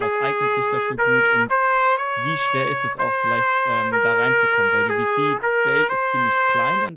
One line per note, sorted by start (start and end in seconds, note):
0.00 0.97 G#4
0.98 1.47 A#4
1.49 1.97 C5
1.97 2.96 C#5
2.98 3.92 C5
3.92 4.89 A#4
4.89 5.38 G#4
5.42 5.89 A#4
5.89 6.87 C5